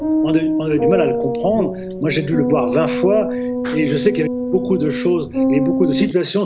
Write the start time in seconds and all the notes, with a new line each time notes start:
0.00 D#4
0.78 A#3
1.56 F#3
2.31 B3
5.33 C4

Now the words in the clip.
on, avait du mal à le comprendre. Moi, j'ai dû le voir 20 fois et je sais qu'il y avait beaucoup de choses, il y avait beaucoup de situations